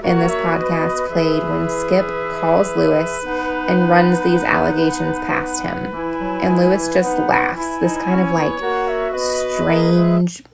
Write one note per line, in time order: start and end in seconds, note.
0.00 0.55 A#3
0.00 1.07 F#4
0.00 0.56 C#5
0.00 0.28 F#5
0.28 0.54 E5
0.54 1.08 B3
0.54 8.06 B4
0.54 1.07 D#5
1.08 3.22 E3
1.08 3.22 G#4
1.08 3.23 E5
3.22 5.89 B3
3.22 5.90 D#4
3.22 5.91 F#5
5.91 6.17 E3
5.91 6.99 E4
5.91 6.98 G#5
6.19 6.43 F#3
6.43 6.70 G#3
6.72 6.99 E3
6.98 7.54 B3
6.98 7.53 D#4
6.98 7.52 F#5
7.52 8.58 E4
7.52 7.80 E4
7.52 8.59 G#5
7.80 8.07 D#4
8.06 8.33 C#4
8.06 9.12 C#5
8.33 8.60 B3
8.58 9.11 A#3
8.58 9.66 F#4
8.58 8.87 F#5
8.87 9.12 E5
9.11 9.64 B3
9.11 10.19 B4
9.11 9.92 D#5
9.67 9.93 A#3
9.67 10.21 G#4
9.93 10.20 G#3
9.93 10.21 E5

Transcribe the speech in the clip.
in this podcast played when Skip calls Lewis and runs these allegations past him. And Lewis just laughs, this kind of like strange,